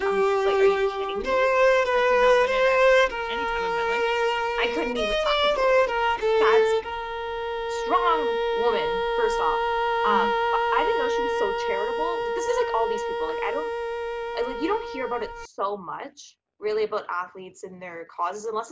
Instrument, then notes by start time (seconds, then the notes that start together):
violin
0.00 G4
1.24 C5
1.85 B4
2.47 C5
3.09 A#4
4.95 D#5
5.25 D5
5.56 C5
5.87 A#4
6.20 A4
6.83 A#4